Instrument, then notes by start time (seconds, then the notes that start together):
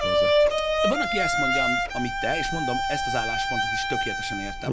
violin
0.00 D5
0.50 D#5
0.93 F5
1.89 G5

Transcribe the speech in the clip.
hozzá. Van, aki ezt mondja, amit te, és mondom, ezt az álláspontot is tökéletesen értem.